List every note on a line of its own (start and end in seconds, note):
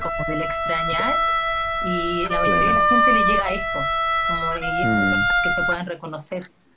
0.00 2.29 E5
2.29 3.44 D5
3.44 4.59 E5
4.60 5.76 F5